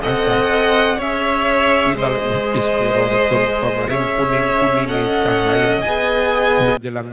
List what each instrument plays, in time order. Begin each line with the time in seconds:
0.00 cello C4, viola A4, violin D#5 F#5
0.97 cello C#4, viola G#4, violin C#5 E5
1.94 cello G#3, violin C5 D#5
3.89 cello C#4, violin C#5 E5
4.86 viola A4, violin D#5 F#5
5.81 cello B3, viola G#4, violin G#5